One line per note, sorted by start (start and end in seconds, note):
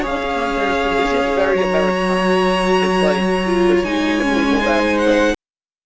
0.00 1.54 C#4
0.00 1.54 G#4
0.00 4.56 C#5
0.00 1.56 F5
1.54 3.82 F#3
1.54 3.44 F#4
1.54 3.84 A#5
3.46 3.84 F4
3.84 5.34 G#3
3.84 4.21 D#4
3.84 4.98 G#5
4.21 4.59 C#4
4.60 5.34 D#4
4.60 5.34 C5
4.98 5.34 F#5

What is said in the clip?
I thought the commentary was pretty good. It's just yesterday. very Americana. It's like they're speaking to people well, yeah. that don't